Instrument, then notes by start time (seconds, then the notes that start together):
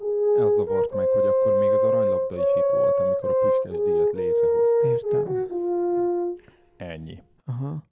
horn
0.00 G#4
0.66 A#4
0.91 C5
2.35 C#5
3.22 C5
3.70 G#4
4.15 A#4
5.03 G#4
5.26 F#4
5.50 F4